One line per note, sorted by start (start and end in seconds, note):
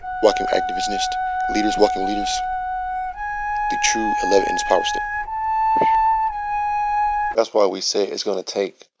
0.00 3.14 F#5
3.14 5.24 G#5
5.25 6.28 A5
6.28 7.33 G#5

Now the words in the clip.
walking with activisionist, leaders walking with leaders. The true 11 in its power state. That's why we say it's going to take